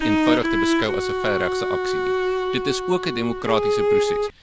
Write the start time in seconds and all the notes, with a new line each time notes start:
0.00 D#4
0.42 E4
0.86 F#4
3.45 G#4